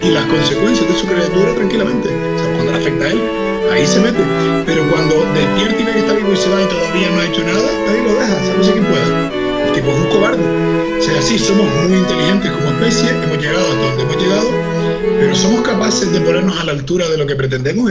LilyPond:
<<
  \new Staff \with { instrumentName = "violin" } { \time 4/4 \tempo 4 = 116 a'8 b'8 cis''4 d''8 cis''8 b'4~ | b'2 cis''4 d''4 | e''4 fis''4 e''2 | d''4 e''8 d''8 cis''2 |
d''4 e''4 d''4 cis''4 | b'2 cis''4 dis''4 | e''2 cis''4 b'4~ | b'4 a'2 gis'4 | }
  \new Staff \with { instrumentName = "violin" } { \time 4/4 e'4 a'2. | gis'2 a'2 | g'4 fis'4 b'4 a'4 | b'2 a'2~ |
a'4 gis'4 fis'8 gis'8 a'4 | gis'4 b'4 a'8 gis'8 fis'4 | gis'2 e'4 fis'4 | gis'2 fis'4 e'4 | }
  \new Staff \with { instrumentName = "viola" } { \time 4/4 cis'8 d'8 e'4 fis'2 | e'2. a8 b8 | cis'4 d'2 cis'4 | fis'4 e'2. |
fis'4 b8 cis'8 d'4 e'4~ | e'2. b4~ | b2 a2 | gis4 a4 b2 | }
  \new Staff \with { instrumentName = "cello" } { \time 4/4 a,4 a8 gis8 fis8 e8 d4 | e2 a8 g8 fis4 | e4 d4 g4 a4~ | a4 gis4 a4 gis4 |
fis4 e4 b,4 cis8 d8 | e4 gis4 a4 b4 | e2 a4 dis4 | e4 fis4 b,4 e4 | }
>>